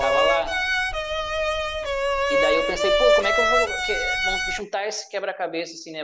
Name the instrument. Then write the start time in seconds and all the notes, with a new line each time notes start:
violin
0.00 C#5
0.47 F#5
0.92 D#5
1.84 C#5
2.75 D5
3.22 E5
3.67 F#5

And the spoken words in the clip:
Tava lá. E daí eu pensei, pô, como é que eu vou juntar esse quebra-cabeça, assim, né?